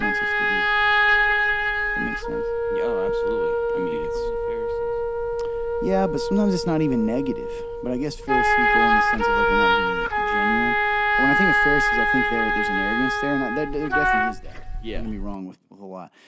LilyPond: \new Staff \with { instrumentName = "oboe" } { \time 4/4 \tempo 4 = 134 gis'1~ | gis'4 ais'2.~ | ais'1~ | ais'1~ |
ais'2~ ais'8 gis'4.~ | gis'8 ais'2 gis'4.~ | gis'1~ | gis'2. fis'4 | }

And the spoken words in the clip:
wants us to do. That makes sense? Yeah, oh, absolutely. I mean, Become it's the Pharisees. Yeah, but sometimes it's not even negative. But I guess Pharisaical in the sense of like we're not being genuine. But when I think of Pharisees, I think there there's an arrogance there, and I, there, there definitely is that. Yeah. don't get me wrong with, with a lot.